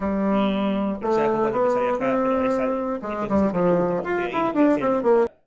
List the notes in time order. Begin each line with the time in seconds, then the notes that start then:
0.00 G3
1.02 A3
1.51 B3
1.98 C4
3.01 G#3
3.28 G3
3.52 F3
4.03 F4
4.32 E4
4.54 D4
4.80 C4
5.03 A#3